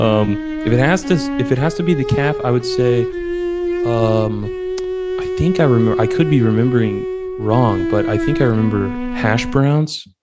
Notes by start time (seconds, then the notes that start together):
0.00 D#4
1.01 C#4
1.57 G#4
2.59 F#4
3.11 F4
4.41 F#4
7.50 E4
8.55 B3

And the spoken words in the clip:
Um, if it has to, if it has to be the calf, I would say, um, I think I remember. I could be remembering wrong, but I think I remember hash browns.